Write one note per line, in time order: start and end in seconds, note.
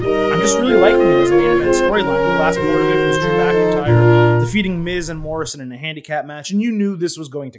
0.00 0.65 G3
0.00 0.33 D#4
0.00 0.65 A#4
0.00 0.64 D#5
0.36 0.66 C#4
0.65 1.29 A3
0.65 1.28 C4
0.65 1.92 F4
0.65 0.97 F5
0.99 1.30 D#5
1.28 1.59 A#3
1.28 1.61 A#3
1.28 1.61 C#5
1.61 1.94 G#3
1.61 1.93 C4
1.61 1.91 C5
1.91 2.24 F#3
1.91 2.57 C#4
1.91 2.54 A#4
1.91 3.20 A#4
2.24 2.56 F3
2.54 3.20 D#3
2.54 3.20 F#4
2.54 3.82 C5
3.20 3.84 F3
3.20 3.51 F4
3.20 3.84 A4
3.51 3.83 D#4
3.83 4.49 A#2
3.83 4.47 D4
3.83 4.49 F4
3.83 4.50 A#4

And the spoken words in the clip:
I'm just really liking it as a main event storyline. The last part of it was Drew McIntyre defeating Miz and Morrison in a handicap match, and you knew this was going to